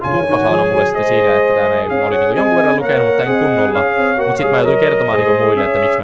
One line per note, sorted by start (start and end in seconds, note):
0.00 0.25 C#3
0.00 0.23 F4
0.00 0.94 C#5
0.00 0.94 G#5
0.25 0.47 D#3
0.25 0.52 F#4
0.47 0.70 F3
0.47 2.79 G#4
0.72 0.95 F#3
0.94 1.87 G#3
0.94 1.86 C5
0.94 1.86 D#5
1.88 2.35 C#4
1.88 2.33 C#5
1.88 2.11 F5
2.11 2.34 F#5
2.33 2.80 C4
2.33 2.79 D#5
2.33 2.81 G#5
2.79 3.26 A#3
2.79 3.25 A#4
2.79 3.25 C#5
2.79 3.74 F#5
3.25 3.72 C4
3.25 4.16 G#4
3.25 3.72 D#5
3.73 3.96 C#4
3.73 5.09 C#5
3.73 4.20 F5
3.96 4.17 C4
4.16 4.40 A#3
4.16 4.39 F#4
4.16 4.38 F#5
4.38 4.64 G#3
4.38 4.63 G#4
4.38 4.61 F5
4.63 5.10 F#3
4.63 5.10 A#4
4.63 5.56 D#5
5.09 5.55 G#3
5.09 6.02 G#4
5.09 5.55 C5
5.55 6.01 C#4
5.55 6.02 C#5
5.55 6.02 E5